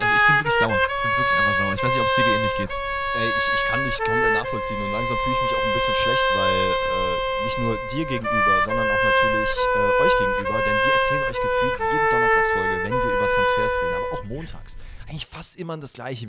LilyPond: \new Staff \with { instrumentName = "oboe" } { \time 4/4 \tempo 4 = 135 gis'4 ais'8 c''8 cis''2 | c''2 cis''2~ | cis''4 a'4 c''2~ | c''1~ |
c''2~ c''8 d''4 c''8~ | c''4. b'2 c''8~ | c''4. b'4 a'4.~ | a'4 b'2. | }